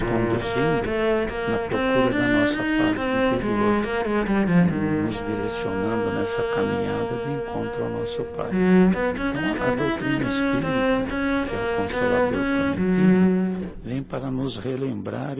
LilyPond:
\new Staff \with { instrumentName = "cello" } { \time 4/4 \tempo 4 = 141 ais,4 ais4 a4 ais4 | c'4 d'4 dis'4 c'4 | gis4 ais8 gis8 g8 f8 dis4 | ais1~ |
ais1 | fis4 b8 cis'8 dis'8 b8 e'8 dis'8 | cis'4 c'4 cis'4 ais4 | b4 cis'4 fis2 | }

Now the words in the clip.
conduzindo na procura da nossa paz interior e nos direcionando nessa caminhada de encontro ao nosso Pai. Então, a, a doutrina espírita, que é o Consolador prometido, vem para nos relembrar